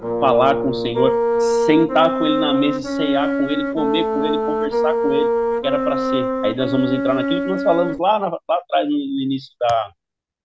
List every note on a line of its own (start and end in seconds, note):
0.00 0.93 A#2
0.93 1.87 A#3
1.87 2.81 C4
2.82 3.75 C#4
3.75 4.69 A3
4.70 5.62 A#3
5.62 6.55 C4
6.56 7.97 C#4